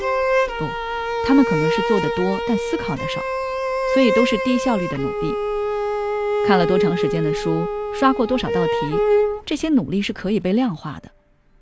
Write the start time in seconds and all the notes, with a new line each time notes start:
0.00 C5
0.48 A#4
2.96 C5
4.96 G#4
8.44 A#4
8.90 G#4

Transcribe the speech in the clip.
不，他们可能是做的多，但思考的少，所以都是低效率的努力。看了多长时间的书，刷过多少道题，这些努力是可以被量化的。